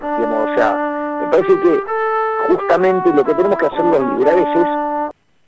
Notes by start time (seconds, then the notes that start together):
0.01 D4
1.39 G4
1.87 A4
2.57 G4
2.80 F#4
3.25 E4
3.74 D4
3.97 C#4
4.21 D4